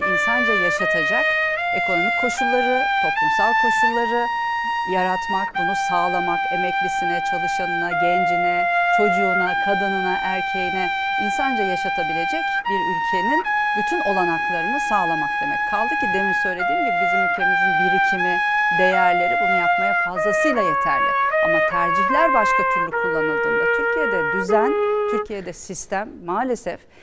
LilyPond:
\new Staff \with { instrumentName = "trumpet" } { \time 4/4 \tempo 4 = 76 d''4 dis''4 f''4 g''4 | a''4 ais''2 g''4~ | g''2 f''2 | g''1 |
ais''4 gis''2.~ | gis''4 f''4 g''4 gis''4 | f''4. dis''8 cis''4 dis''8 cis''8 | c''4 ais'2 gis'4 | }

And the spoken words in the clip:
insanca yaşatacak ekonomik koşulları, toplumsal koşulları yaratmak, bunu sağlamak, emeklisine, çalışanına, gencine, çocuğuna, kadınına, erkeğine insanca yaşatabilecek bir ülkenin bütün olanaklarını sağlamak demek. Kaldı ki demin söylediğim gibi bizim ülkemizin birikimi, değerleri bunu yapmaya fazlasıyla yeterli. Ama tercihler başka türlü kullanıldığında Türkiye'de düzen, Türkiye'de sistem maalesef